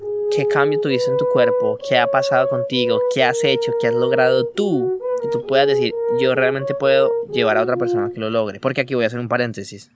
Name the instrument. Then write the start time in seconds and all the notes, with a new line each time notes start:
horn
0.00 G#4
0.87 B4
1.79 C#5
2.71 B4
3.17 A#4
4.55 F#4
4.99 B4
5.20 A#4
5.43 G#4
5.89 A#4
6.33 G#4
6.58 C#5
6.82 A#4
7.29 G#4
7.49 F#4
7.71 F4